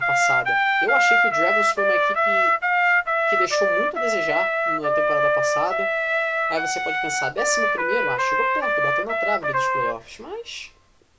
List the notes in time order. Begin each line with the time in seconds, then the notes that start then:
0.00 F5
0.45 G5
0.88 F5
1.31 E5
1.76 D5
2.15 E5
2.61 F5
3.06 E5
3.50 D5
3.95 E5
4.82 D5
5.69 E5
6.56 F#5
7.36 D5
7.77 B4
8.18 C5
8.61 D5
9.08 E5
9.42 D5
9.53 C5